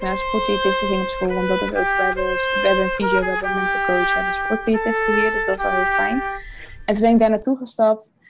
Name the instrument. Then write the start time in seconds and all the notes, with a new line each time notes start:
oboe
0.00 C5
1.29 B4
1.74 G4
2.16 C5
3.01 A#4
3.21 G#4
3.43 G4
4.73 A4
5.57 G4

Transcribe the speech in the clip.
naar sportdiëtisten ging op school. Want dat is ook, we hebben, we hebben een fysio, we hebben een mental coach, we hebben sportdiëtisten hier. Dus dat is wel heel fijn. En toen ben ik daar naartoe gestapt.